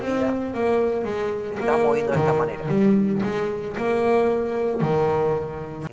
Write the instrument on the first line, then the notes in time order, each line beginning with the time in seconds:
double bass
0.00 C4
0.54 A#3
1.04 G#3
1.60 A#3
2.14 D#3
2.68 G3
3.22 G#3
3.77 A#3
4.81 D#3